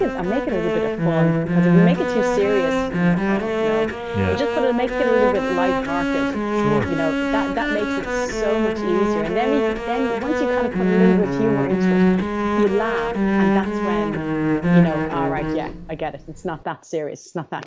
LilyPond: \new Staff \with { instrumentName = "cello" } { \time 4/4 \tempo 4 = 123 c'8 b8 a4 e4 f4 | b4 c'4 f8 g8 a4 | ais2 b4 c'4 | cis'4 gis4 cis'4. d'8 |
cis'8 b8 a4 gis4 a4 | ais4 b4 fis4 cis4 | fis4 gis4 ais4 g4 | gis4 dis4 f8 dis8 cis8 dis8 | }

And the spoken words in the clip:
it and make it a little bit of fun. Because if we make it too serious, it's kind of going, oh no. Yeah. You just put it, make it a little bit lighthearted Sure. you know that that makes it so much easier and then we then once you kind of put a little bit of humor into it you laugh and that's when you know all right yeah i get it it's not that serious it's not that